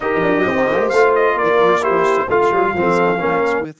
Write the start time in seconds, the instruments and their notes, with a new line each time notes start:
0.00 tuba D#4, trombone G4, horn A#4, trumpet D#5
0.22 tuba D4
0.46 tuba C4, horn C5
0.70 tuba A#3
0.89 tuba A3, trombone F4, trumpet F5
1.15 trumpet D#5
1.35 tuba A#3, horn A#4, trumpet D5
1.81 trombone E4, horn G4, trumpet C5
2.28 tuba A3, horn F4, trombone F4, trumpet F5
2.51 tuba G3
2.73 tuba F3, trombone C4, horn A4
3.18 tuba A#3, trombone C#4, horn A#4